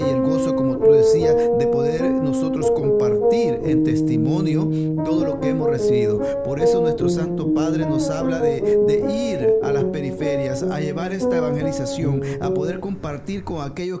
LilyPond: \new Staff \with { instrumentName = "tuba" } { \time 4/4 \tempo 4 = 150 c'2 a4 ais4~ | ais4 c'4. ais8 gis4 | ais4 dis2.~ | dis8 dis'8 cis'8 c'8 ais8 gis4 cis'8~ |
cis'8 ais4 f4 dis4 dis'8 | cis'8 c'8 ais8 gis4 cis'4 a8 | gis8 fis4 cis'4 fis4. | b4 cis'4 cis4 fis4 | }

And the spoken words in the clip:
y el gozo, como tú decías, de poder nosotros compartir en testimonio todo lo que hemos recibido. Por eso nuestro Santo Padre nos habla de, de, ir a las periferias, a llevar esta evangelización, a poder compartir con aquellos